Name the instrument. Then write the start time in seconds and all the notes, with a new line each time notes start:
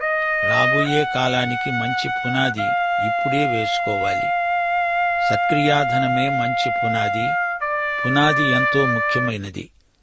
trumpet
0.00 D#5
0.85 F#5
2.57 F5
7.60 D5